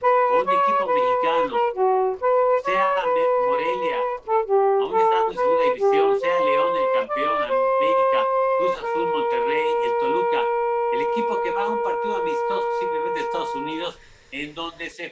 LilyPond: \new Staff \with { instrumentName = "saxophone" } { \time 4/4 \tempo 4 = 138 b'4 cis''4 b'4. ais'8 | fis'4 b'4 cis''4 b'4~ | b'4.~ b'16 a'8 g'4 a'8.~ | a'16 b'4 g'4 c''4.~ c''16~ |
c''16 d''4 c''2~ c''8.~ | c''16 ais'2.~ ais'8.~ | ais'1~ | ais'1 | }